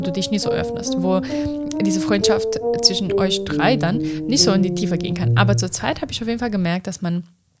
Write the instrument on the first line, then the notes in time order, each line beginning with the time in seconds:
tuba
0.00 C#4
0.42 A#3
0.85 C4
1.29 D4
1.72 D#4
2.20 A3
2.61 A#3
3.07 G3
3.47 D3
3.90 D#3
4.37 F3
5.20 A#2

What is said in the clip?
du dich nicht so öffnest, wo diese Freundschaft zwischen euch drei dann nicht so in die Tiefe gehen kann. Aber zur Zeit habe ich auf jeden Fall gemerkt, dass man